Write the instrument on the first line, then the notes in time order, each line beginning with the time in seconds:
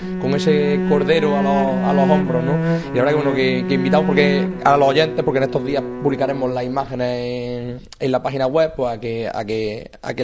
cello
0.00 F#3
1.11 G3
1.69 F#3
2.25 E3
2.83 C#3
3.40 F#3
4.53 B2